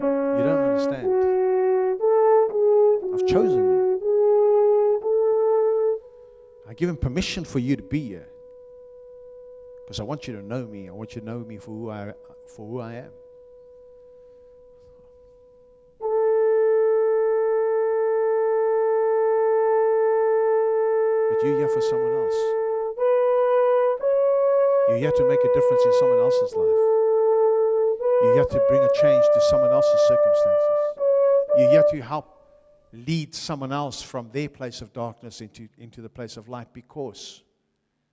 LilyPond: \new Staff \with { instrumentName = "horn" } { \time 4/4 \tempo 4 = 60 cis'4 fis'4 a'8 gis'8 fis'4 | gis'4 a'4 b'2~ | b'1~ | b'1 |
a'1~ | a'2. b'4 | cis''4 b'4. a'4. | b'8 cis''8 d''2 cis''8 d''8 | }